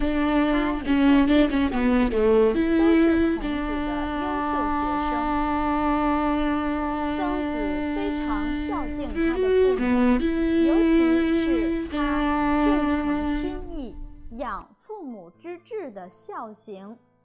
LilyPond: \new Staff \with { instrumentName = "viola" } { \time 4/4 \tempo 4 = 141 d'2 cis'4 d'8 cis'8 | b4 a4 e'2 | d'1~ | d'1~ |
d'1~ | d'4. e'8 fis'4 b4 | e'1 | d'1 | }